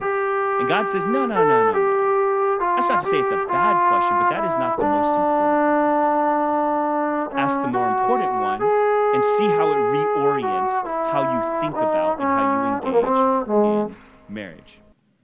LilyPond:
\new Staff \with { instrumentName = "trombone" } { \time 4/4 \tempo 4 = 138 g'2. a'4 | g'2 f'4 g'4 | f'2 e'4 d'4~ | d'1~ |
d'8. cis'4 fis'2 gis'16~ | gis'1 | fis'4 e'2 dis'4 | cis'4. c'16 ais16 c'4 gis4 | }